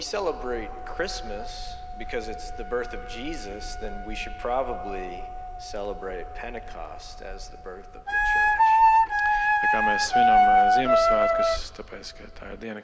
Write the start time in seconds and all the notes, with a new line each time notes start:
0.00 F#5
8.06 G#5
8.57 A5
9.08 G#5
10.09 F#5
10.84 E5